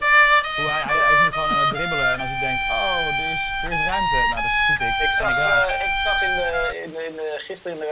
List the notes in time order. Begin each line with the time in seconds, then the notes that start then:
0.01 D5
0.43 D#5
0.87 D5
1.31 D#5
1.74 F5
2.18 G5
3.71 G#5
3.91 A#5
4.36 G#5
4.79 G5
5.23 F5
5.67 G5
6.52 F5